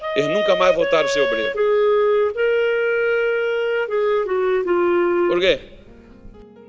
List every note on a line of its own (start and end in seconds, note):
0.00 0.77 D#5
0.79 1.55 C#5
1.55 2.31 G#4
2.35 3.88 A#4
3.88 4.25 G#4
4.25 4.64 F#4
4.64 5.41 F4